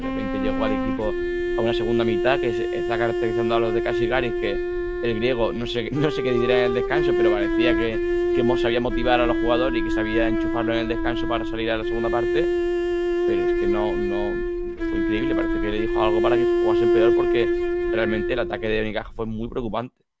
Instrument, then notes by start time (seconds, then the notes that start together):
viola
0.00 C4
1.01 F4
5.94 G4
6.91 F4
7.39 E4
7.91 F4
8.88 E4
11.81 F4
14.79 E4
15.76 F4